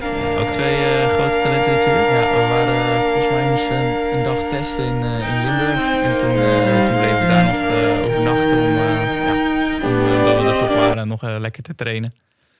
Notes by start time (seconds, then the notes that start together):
0.00 A#3 D4 A#4 F5
5.19 D#4 G5
5.47 D4
5.75 C4 C5
6.06 A#3
6.35 G#3 F5
6.63 G3
6.92 G#3
7.20 F3
7.49 A#3 D4 A#4
8.07 D#3 D#4 G5
9.24 D#4
9.80 B3 D4 G4
10.11 D5
10.38 C4 D#5
10.67 A#3 D4 D5